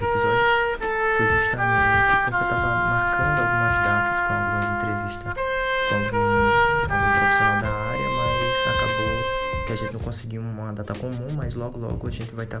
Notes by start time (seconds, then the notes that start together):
0.00 A#4
0.80 A4
1.57 G4
2.31 F4
5.36 C5
6.12 A#4
6.88 G4
7.63 C5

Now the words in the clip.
episódios. Foi justamente porque eu estava marcando algumas datas com algumas entrevistas com algum, algum profissional da área, mas acabou que a gente não conseguiu uma data comum, mas logo logo a gente vai estar